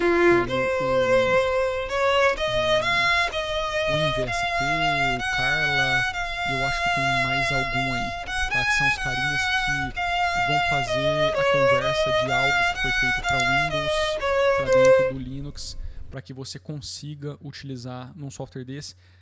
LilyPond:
\new Staff \with { instrumentName = "violin" } { \time 4/4 \tempo 4 = 127 f'4 c''2. | cis''4 dis''4 f''4 dis''4~ | dis''4 f''2 fis''4~ | fis''4 f''2.~ |
f''4. fis''8 gis''4 fis''4~ | fis''4 f''2 dis''4 | cis''4 dis''4 f''4 fis''4 | f''4 dis''4 cis''4 c''4 | }